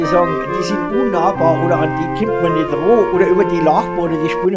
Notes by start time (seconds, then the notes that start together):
0.00 C4 D#4 D5 D#5
0.21 G4 C5
0.46 F3 G#4 D5
0.67 D4
0.89 G3 G4 B4
1.11 F4
1.34 C3 D#4 G4 C5
2.21 A3 F4 C5 F5
2.47 D#5
2.68 A#3 A#4 C#5
3.13 F3 A4 C5
4.01 A#3 A#4 C#5